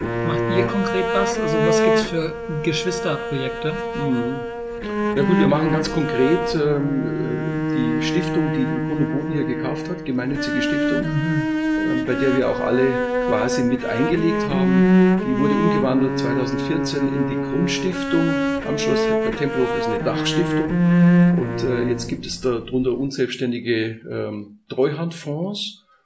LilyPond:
\new Staff \with { instrumentName = "cello" } { \time 4/4 \tempo 4 = 87 ais,4 ais4 a4 ais4~ | ais2. gis8 g8 | dis8 ais4 dis2~ dis8~ | dis2. d'4 |
dis'4. cis'8 b2 | ais8 gis8 fis4 gis4 cis4~ | cis2 cis'4 a4 | ais4 dis4 f4 ais,4 | }